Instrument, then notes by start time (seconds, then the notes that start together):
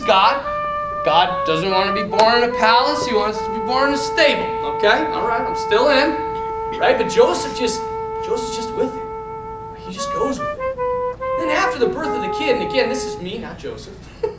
saxophone
0.00 D5
0.22 C#5
0.42 D5
1.24 C#5
1.68 D5
2.07 A4
2.48 B4
3.31 A4
9.94 C#5
10.36 D5
10.56 C5
10.75 B4
11.19 C5
11.61 B4
11.76 F#4
12.01 G#4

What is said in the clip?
God. God doesn't want to be born in a palace, he wants to be born in a stable. Okay? All right, I'm still in. Right? But Joseph just Joseph's just with it. He just goes with it. Then after the birth of the kid, and again, this is me, not Joseph.